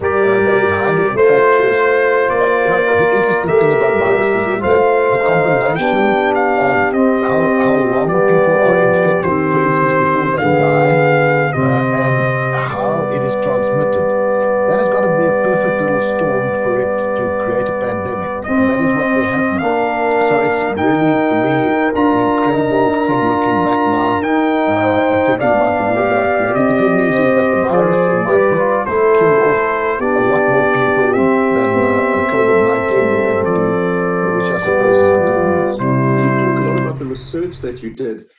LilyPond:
<<
  \new Staff \with { instrumentName = "trumpet" } { \time 4/4 \tempo 4 = 52 d''4 c''4 d''4 e''4 | f''4 g''8 f''8 dis''4 d''4 | c''4 f''4 dis''4 d''4~ | d''1 |
dis''4 f''4 g''4 ais''4~ | ais''4 g''4 f''4 dis''4 | d''4 c''4 d''4 e''4~ | e''4 d''2 c''4 | }
  \new Staff \with { instrumentName = "horn" } { \time 4/4 ais'4 c''4. ais'4. | c''4 g'2.~ | g'4 gis'4 g'2~ | g'1~ |
g'4 ais'2.~ | ais'4. c''8 d''4. c''8~ | c''8 b'8 a'4 g'2 | a'2 g'8 f'8 e'4 | }
  \new Staff \with { instrumentName = "trombone" } { \time 4/4 g'4 f'2 g'4 | f'8 dis'8 d'4 c'4 b4 | c'4 b4 c'4 b4~ | b1 |
c'4 d'4 dis'4 f'8 dis'8 | f'4 dis'4 d'8 g'4. | gis'8 g'16 f'16 e'4 d'4 c'4~ | c'2 b4 g4 | }
  \new Staff \with { instrumentName = "tuba" } { \time 4/4 g4 a4 ais4 a8 g8 | a4 b4 c'4 g8 f8 | dis4 d4 c4 g4~ | g1 |
c'4 ais4 dis'4 d'4~ | d'4 dis'4 b4 c'4 | f8 g8 a4 b4 c'8 b8 | a8 g8 f4 g4 c4 | }
>>